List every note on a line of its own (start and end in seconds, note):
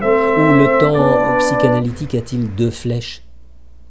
0.00 0.93 A3
0.00 0.92 C4
0.00 0.91 C5
0.00 0.92 E5
0.91 1.87 B3
0.91 1.84 D4
0.91 1.82 B4
0.91 1.85 D5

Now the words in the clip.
ou le temps psychanalytique a-t-il deux flèches?